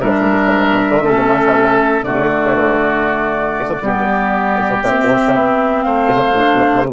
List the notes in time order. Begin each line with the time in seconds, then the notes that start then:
0.00 G3 D4 A#4 E5
1.02 A3 C#4 A4
2.01 D3 A3 F#4 D5
3.81 G3 B3 G4
4.82 C4 E5
5.34 B3
5.82 A3 C5 F5
6.34 D4